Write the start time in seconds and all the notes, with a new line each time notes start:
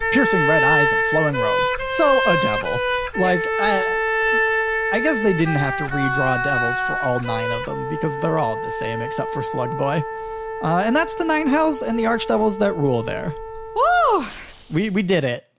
0.00 A4
1.33 B4
1.78 C5
2.64 B4
3.13 A4
5.44 G4
5.89 F#4
7.24 B4
7.68 A4